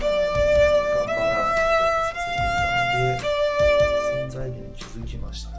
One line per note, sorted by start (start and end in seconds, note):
0.00 1.07 D5
1.07 2.13 E5
2.13 3.20 F5
3.22 4.29 D5